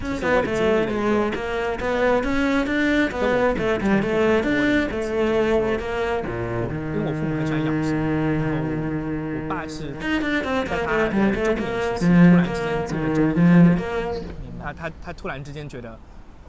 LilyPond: \new Staff \with { instrumentName = "cello" } { \time 4/4 \tempo 4 = 135 cis'8 b8 a4 gis4 ais4 | b4 cis'4 d'4 b4 | a8 g8 a4 d'4 a4~ | a4 ais4 ais,4 dis4~ |
dis1~ | dis2~ dis8 dis'8 d'8 c'8 | ais8 a8 g8 a8 ais4 f4 | ais4 dis4 f4 ais4 | }